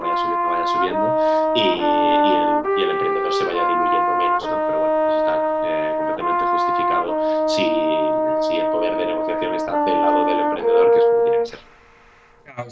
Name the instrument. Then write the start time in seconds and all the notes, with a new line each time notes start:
trombone
0.00 F4
0.89 D#4
1.78 D4
2.64 G4
3.53 F4
4.42 D#4
6.19 F4
7.06 D#4
9.70 D4
10.60 A#3